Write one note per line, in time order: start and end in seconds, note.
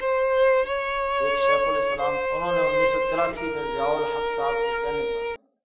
0.00 0.65 C5
0.65 1.98 C#5
1.98 3.33 C5
3.36 5.36 A#4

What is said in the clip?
ایک شیخ الاسلام، انہوں نے انیس سو تراسی میں ضیاء الحق صاحب کے کہنے پر